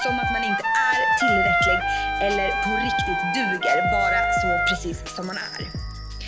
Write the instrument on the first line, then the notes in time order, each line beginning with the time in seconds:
trumpet
0.00 G5
0.63 A5
1.19 F5
1.80 G5
3.60 F5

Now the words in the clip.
Som att man inte är tillräcklig eller på riktigt duger, bara så precis som man är.